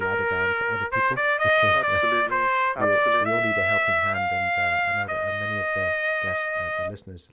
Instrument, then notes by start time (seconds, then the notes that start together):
trumpet
0.00 A#4
0.91 C5
1.16 D5
1.38 D#5
1.83 D5
2.30 C5
2.80 D5
3.25 E5
4.14 F5
5.07 D#5